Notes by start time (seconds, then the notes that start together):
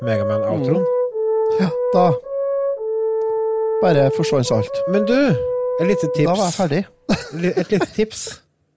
0.00 C#5
0.57 B4
1.11 A4
1.65 B4
2.23 C#5
2.76 A4
4.43 B4
4.66 C#5
5.26 B4